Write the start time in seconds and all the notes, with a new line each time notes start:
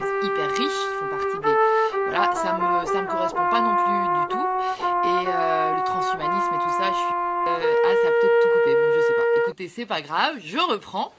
0.00 G4
1.43 A4
1.92 G4
2.15 F4
2.35 E4
2.59 F4
2.86 G4
3.07 E4
3.35 F4
4.29 F#4
4.81 F4
5.24 F#4
6.21 F4
7.60 A#4